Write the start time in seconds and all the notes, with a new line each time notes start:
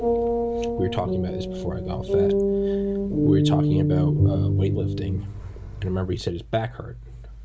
0.00 A#3
1.04 F#3
2.07 G3
3.12 D3
4.17 G2